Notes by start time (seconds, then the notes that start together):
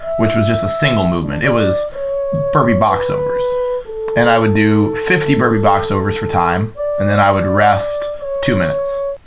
0.00 E5
1.22 D4
1.42 D5
1.92 C#5
2.87 B4
3.85 A4
6.75 D5
8.20 C#5